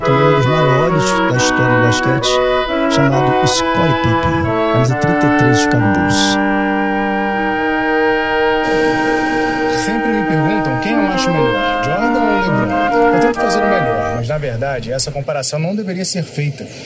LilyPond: <<
  \new Staff \with { instrumentName = "flute" } { \time 4/4 \tempo 4 = 135 e''4 dis''4 cis''4 b'4~ | b'8 cis''8 dis''4 e''4 fis''4 | gis''2 e''4 fis''4~ | fis''4 g''2.~ |
g''1~ | g''1~ | g''2 f''2 | dis''8 f''4. dis''2 | }
  \new Staff \with { instrumentName = "oboe" } { \time 4/4 b'2 ais'4 fis'4~ | fis'4 b'4. ais'8 b'4~ | b'2 cis''4 a'4~ | a'4 ais'2.~ |
ais'1~ | ais'1~ | ais'4 c''2 ais'4~ | ais'8 c''8 ais'8 gis'8 g'2 | }
  \new Staff \with { instrumentName = "clarinet" } { \time 4/4 gis'4 fis'4. e'8 dis'4~ | dis'8 e'8 fis'4 e'4 fis'4 | e'2. d'4~ | d'1~ |
d'8 dis'2.~ dis'8~ | dis'1~ | dis'2. d'4 | dis'4 d'4 ais2 | }
  \new Staff \with { instrumentName = "bassoon" } { \time 4/4 e4 b4 fis4 b,4~ | b,4 b4 cis'4 dis'4 | e'4 e4 a4 d4~ | d4 g2.~ |
g4 dis2.~ | dis2. dis'4~ | dis'8 d'8 c'8 ais8 gis2 | g8 gis8 ais4 dis2 | }
>>